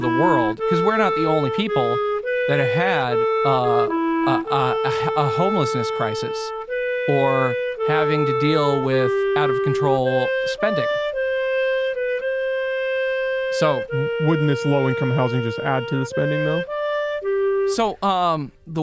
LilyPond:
\new Staff \with { instrumentName = "clarinet" } { \time 4/4 \tempo 4 = 108 e'4 a'2 gis'4 | b'4. a'4 gis'8 e'4 | a'1 | b'2 a'2 |
g'2 c''4 d''4 | c''4. b'8 c''2~ | c''4 ais'2.~ | ais'4 c''4 d''4 g'4 | }